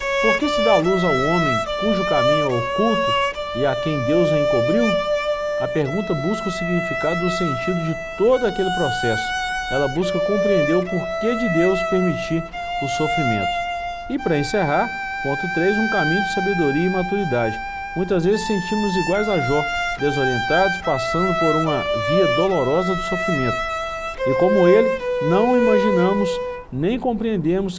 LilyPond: \new Staff \with { instrumentName = "violin" } { \time 4/4 \tempo 4 = 72 cis''8 d''8 e''4 d''4 cis''4 | d''2. e''4~ | e''2 fis''2 | d''4 e''2 f''4~ |
f''4 g''2.~ | g''2 a''4 f''4 | g''4 e''4 d''4 e''4~ | e''4 c''4 b'2 | }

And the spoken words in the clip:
por que se dá luz ao homem cujo caminho é oculto e a quem Deus o encobriu? A pergunta busca o significado do sentido de todo aquele processo. Ela busca compreender o porquê de Deus permitir o sofrimento. E para encerrar, ponto 3, um caminho de sabedoria e maturidade. Muitas vezes sentimos iguais a Jó, desorientados, passando por uma via dolorosa do sofrimento. E como ele, não imaginamos nem compreendemos